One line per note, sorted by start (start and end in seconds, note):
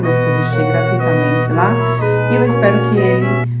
0.00 0.51 B3
0.00 1.74 F#4
0.00 0.49 B4
0.00 0.51 D#5
0.50 0.98 A#3
0.50 0.98 C#5
0.50 0.99 F#5
0.98 1.47 B3
0.98 1.47 B4
0.98 1.48 D#5
1.50 1.99 F#3
1.50 1.99 A#4
1.50 2.01 C#5
1.75 1.98 E4
1.98 2.48 G#3
1.98 2.47 D#4
1.98 2.48 G#4
1.98 2.45 B4
2.45 2.95 A#3
2.45 2.98 C#4
2.45 3.44 F#4
2.45 2.94 C#5
2.95 3.44 B3
2.95 3.21 B3
2.95 3.21 D#5
3.21 3.44 C#4
3.21 3.44 E5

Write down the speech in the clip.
mas que eu deixei gratuitamente lá, e eu espero que ele